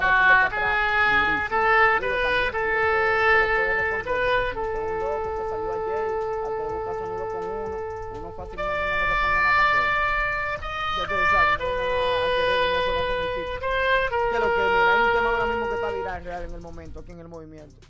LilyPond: \new Staff \with { instrumentName = "oboe" } { \time 4/4 \tempo 4 = 119 fis'4 gis'2 a'4 | b'4 a'2. | b'4 a'2.~ | a'1~ |
a'4 d''2.~ | d''4 dis''4 d''4 b'4~ | b'2. c''4 | ais'1 | }